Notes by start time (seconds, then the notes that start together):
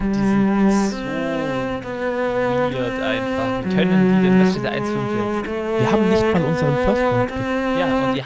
0.00 G3
0.91 C4
1.83 B3
2.72 C4
3.64 F#3
4.53 G#3
5.45 A3
6.37 B3
7.29 C4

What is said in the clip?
die sind so weird einfach. Wie können die denn, was ist diese 1,5 jetzt? Wir haben nicht mal unseren First-Round-Pick. Ja, und ihr